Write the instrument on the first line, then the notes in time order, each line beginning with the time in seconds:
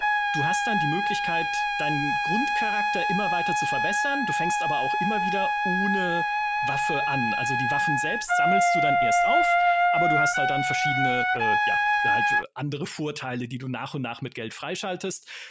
trumpet
0.00 G#5
8.28 F5
10.33 F#5
11.38 G#5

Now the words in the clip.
Du hast dann die Möglichkeit, deinen Grundcharakter immer weiter zu verbessern. Du fängst aber auch immer wieder ohne Waffe an. Also die Waffen selbst sammelst du dann erst auf, aber du hast halt dann verschiedene, äh, ja, halt andere Vorteile, die du nach und nach mit Geld freischaltest.